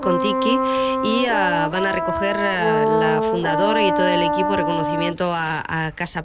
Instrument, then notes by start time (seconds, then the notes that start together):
trombone
0.00 C4
1.30 D4
1.71 E4
2.57 A3
3.44 D4